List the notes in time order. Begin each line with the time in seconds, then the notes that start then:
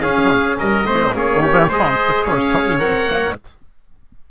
0.00 C#4 G#4 F5
0.58 G3 A#4 D#5
0.84 A3 C4 C5
1.13 A#3 C#4 G#4 C#5
1.42 G4
1.68 G#3 G#4 C5 D#5
2.23 C#4 C#5 F5
2.78 C4 A#4 F#5
3.06 A#3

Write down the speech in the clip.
intressant. Tycker jag. Och vem fan ska Spurs ta in istället?